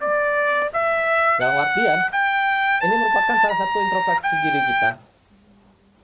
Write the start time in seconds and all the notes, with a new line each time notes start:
0.00 D5
0.73 E5
1.40 F#5
2.12 G5
2.80 A5
3.49 A#5
4.23 G5